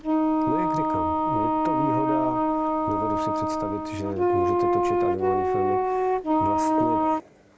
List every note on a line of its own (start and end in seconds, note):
0.00 4.13 D#4
4.13 5.16 F4
5.16 6.19 F#4
6.22 7.20 D#4